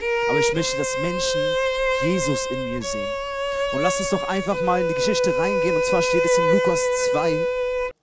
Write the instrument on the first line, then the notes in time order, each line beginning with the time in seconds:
violin
0.00 A#4
0.54 C5
2.81 C#5
4.51 B4